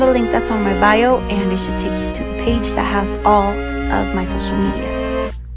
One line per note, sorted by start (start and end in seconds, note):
0.00 0.53 F4
0.00 1.09 G#4
0.00 1.09 F5
0.08 1.08 B3
0.60 1.08 C#4
1.08 2.13 F#3
1.08 1.61 A#3
1.08 2.16 A#4
1.08 3.22 D#5
1.62 2.14 D#4
2.14 3.19 G#3
2.14 3.19 C4
2.14 4.27 G#4
3.19 4.24 C#4
3.19 4.74 C#4
3.19 4.26 F5
4.26 4.77 G3
4.26 4.79 A#4
4.26 5.30 D#5
4.74 5.30 A3
4.74 5.27 C4
4.74 5.30 C5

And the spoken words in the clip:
the link that's on my bio, and it should take you to the page that has all of my social medias.